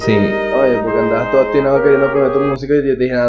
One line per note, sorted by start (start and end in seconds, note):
0.00 0.87 G3
0.00 1.72 D#4
0.00 0.86 A#4
0.00 0.85 D#5
0.86 1.71 G#3
0.86 1.71 G#4
0.86 1.72 C5
1.71 2.56 A#3
1.71 2.56 G4
1.71 2.14 A#4
1.71 2.56 C#5
2.14 2.56 G#4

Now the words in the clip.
Sí, Oye, porque andabas todo atinado queriendo poner tu música y yo te dije, ah,